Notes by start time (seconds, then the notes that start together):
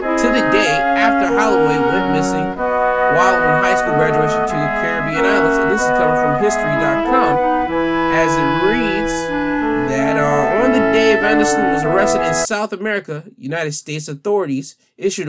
0.00 C4 E4 G#4 D#5
0.32 D#4
0.63 C#4 F5
1.27 A#3 A#4 F#5
1.95 F#3
2.55 B3 F#4 D#5
3.84 A3
4.47 G#3 G#4 E5
5.11 A#3 C#4 F#4
5.75 B3 D#5
6.38 G#3 G#4 E5
6.71 E4
7.04 B3 A4 F#5
7.34 D#4 B4
7.64 E3 E4 G#5
9.27 D4
9.59 A3
9.92 C#4 A4 E5
10.22 B3
10.55 A2 C#4
11.18 D3 D4 F#5
11.49 C#4
11.81 E3 B3 E5
12.15 G#4